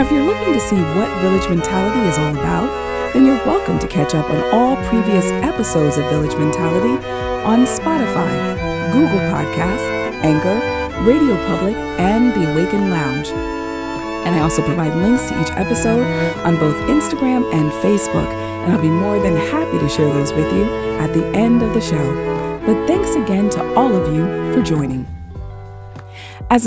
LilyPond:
<<
  \new Staff \with { instrumentName = "violin" } { \time 4/4 \tempo 4 = 77 dis''4 e''4 fis''4 e''4~ | e''4 dis''4 cis''4 dis''4 | b'4 dis''4 e''4 g''4 | fis''4 g''4 e''4 fis''4~ |
fis''8 g''8 a''2 fis''4 | gis''8 fis''8 e''4 cis''2 | b'4 cis''2 b'4~ | b'4 a'4 b'4 gis'4 | }
  \new Staff \with { instrumentName = "violin" } { \time 4/4 c''4 cis''4 dis''4 cis''4~ | cis''4 b'4 ais'4 b'4 | fis'4 b'2. | c''4 b'4 a'2~ |
a'2 cis''4 b'4~ | b'2 a'2 | b'4. a'16 gis'16 a'4. fis'8 | gis'4 e'4 fis'4 e'4 | }
  \new Staff \with { instrumentName = "saxophone" } { \time 4/4 gis'2 a'4 gis'4 | g'4 fis'2. | dis'4 fis'4 b4 e'4~ | e'4 d'4 e'4 d'4~ |
d'4 e'2 dis'4 | e'8 dis'8 e'2.~ | e'1~ | e'8 d'8 cis'4 b2 | }
  \new Staff \with { instrumentName = "cello" } { \time 4/4 gis4 cis'4 c'4 cis'8 b8 | ais4 b4 fis4 b4 | b,4 b8 a8 g8 fis8 e4 | a4 b4 cis'4 d'4~ |
d'4 cis'4 a4 b4 | e4 gis4 a2 | gis4 a4 a,4 e4~ | e4 a,4 dis4 e4 | }
>>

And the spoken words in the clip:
if you're looking to see what Village Mentality is all about, then you're welcome to catch up on all previous episodes of Village Mentality on Spotify, Google Podcasts, Anchor, Radio Public, and the Awaken Lounge. And I also provide links to each episode on both Instagram and Facebook, and I'll be more than happy to share those with you at the end of the show. But thanks again to all of you for joining. As